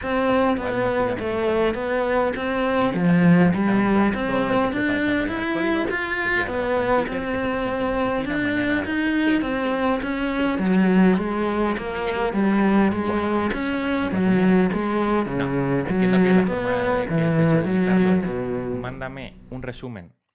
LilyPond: \new Staff \with { instrumentName = "cello" } { \time 4/4 \tempo 4 = 102 c'4 b4 a4 b4 | c'4 f4 g4 c'4 | d'4 e'4 f'4 b4 | c'2 d'4 dis'4 |
c'4 cis'4 fis4 gis4 | ais4 g4 gis4 cis'4 | fis4 gis4 cis4 fis4 | b4 e4 fis4 b,4 | }